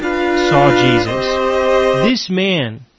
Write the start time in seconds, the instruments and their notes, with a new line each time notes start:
0.00 cello D4, viola F4, violin B4 F5
1.05 cello C4, viola G4, violin C5 D#5